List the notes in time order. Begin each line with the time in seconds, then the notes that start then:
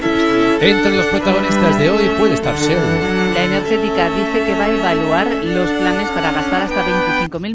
0.00 C#4 E4 A4 E5
0.59 D4 F#5
1.19 B4 E5
1.25 G3
1.79 A3 C#4 A4
2.42 D3 D4 F#5
2.74 E3
3.02 F#3
3.33 D3
3.64 A3 C#4 E5
5.44 D4 F#5
6.07 C#4
6.67 B3 B4 G5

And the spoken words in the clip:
préstamo. Entre los protagonistas de hoy puede La energética dice que va a evaluar los planes para gastar hasta 25.000